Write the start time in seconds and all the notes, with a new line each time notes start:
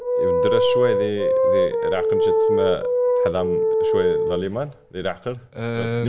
0.00 B4
1.16 C5
1.70 A#4
1.94 A4
2.79 B4
3.36 A4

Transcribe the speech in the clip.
الدرا شوي ذي ذي راقن شت تسمى تحضام شوي ظليمان ذي راقر. أم.